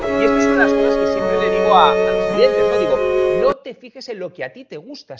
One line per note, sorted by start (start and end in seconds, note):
0.00 1.17 C#4
0.00 1.18 G#4
0.00 2.36 C#5
0.00 0.59 E5
0.59 3.52 D#5
1.17 2.33 F#3
1.17 2.36 A4
2.33 3.50 G#3
2.33 2.96 G#4
2.33 3.52 C5
2.97 3.52 F#4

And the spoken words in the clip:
Y esto es una de las cosas que siempre le digo a, a los clientes, ¿no? Digo, no te fijes en lo que a ti te gusta.